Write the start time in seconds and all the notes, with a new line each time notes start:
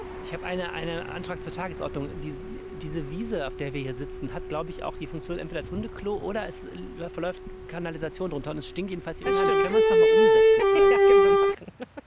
0.00 F#4
9.23 G4
9.71 A4
10.60 G4